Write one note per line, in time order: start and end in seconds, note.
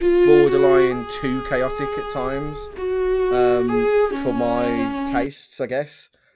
0.01 0.47 F4
0.47 0.90 F#4
0.90 2.73 G#4
2.77 3.68 F#4
3.68 4.11 G#4
4.11 5.25 C#4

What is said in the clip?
borderline too chaotic at times um, for my tastes, I guess.